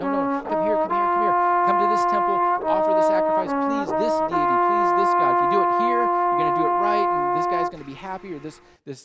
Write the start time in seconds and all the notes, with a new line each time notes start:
0.00 C#4
0.48 D#4
0.89 F4
2.61 D#4
3.45 C#4
3.89 D#4
4.31 F4